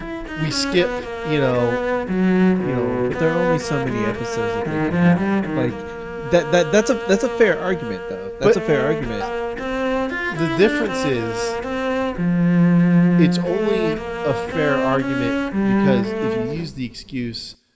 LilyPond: \new Staff \with { instrumentName = "cello" } { \time 4/4 \tempo 4 = 116 e'8 dis'8 cis'8 b8 ais4 b4 | fis4 b,4 b4 ais8 gis8 | ais4 dis8 f8 g8 dis8 ais4~ | ais1~ |
ais8 a4 ais4 c'4 f'8 | e'8 d'8 c'8 ais4 c'4 f8~ | f2 a4 ais4 | c'4 cis'4 g4 a4 | }